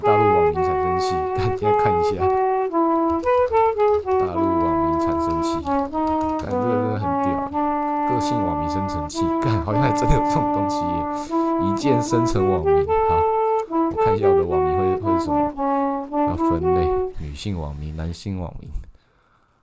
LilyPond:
\new Staff \with { instrumentName = "saxophone" } { \time 4/4 \tempo 4 = 112 gis'4 fis'2 gis'4 | fis'4 e'4 b'8 a'8 gis'8 fis'8 | e'2~ e'8 cis'8 dis'4 | b4 cis'4 d'2~ |
d'4 e'4 d'2~ | d'4 e'4 d'8 e'8 fis'8 g'8 | a'4. e'8 a'8 g'8 fis'4 | e'8 d'8 cis'4 d'8 e'8 fis'4 | }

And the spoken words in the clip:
大陆网民产生器， 看现在看一下，大陆网民产生器，干这个真的很屌诶，个性网民生成器，干好像还真的有这种东西耶，一键生成网民。好，我看一下我的网民会会是什么。要分类，女性网民、男性网民。